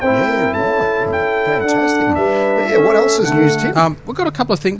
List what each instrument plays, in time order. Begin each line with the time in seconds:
0.00 tuba C4, trombone E4, horn C5, trumpet G5
0.28 horn A#4
0.52 tuba C#4, horn A4, trumpet A5
1.11 trumpet G5
1.60 tuba D4, trombone D4, trumpet F#5
2.14 tuba G3, horn B4, trumpet E5
2.68 tuba A3, trombone C#4, horn A4
3.19 tuba D3, trombone A3, trumpet F#5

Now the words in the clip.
yeah. Right, right. Fantastic. Yeah. What else is news, Tim? Um, we've got a couple of things.